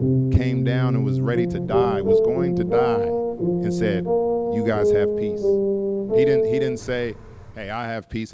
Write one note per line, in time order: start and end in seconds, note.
0.00 1.33 C3
1.33 1.67 F3
1.71 2.04 G3
2.05 2.34 A3
2.34 2.68 F3
2.70 3.37 A#3
3.40 4.05 F3
4.05 4.72 A#3
4.74 5.41 G#3
5.41 6.08 G3
6.09 6.76 A3